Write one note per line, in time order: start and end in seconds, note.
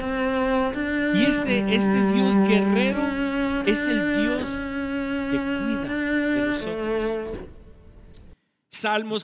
0.00 0.73 C4
0.74 1.46 D4
1.46 2.92 G3
2.92 3.65 C#4
3.65 4.38 D4
4.41 5.86 C#4
5.86 6.60 D4
6.60 7.33 A3